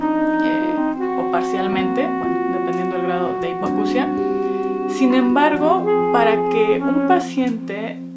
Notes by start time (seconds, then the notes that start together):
0.00 D#4
0.96 F#4
5.82 G#4
6.77 C#4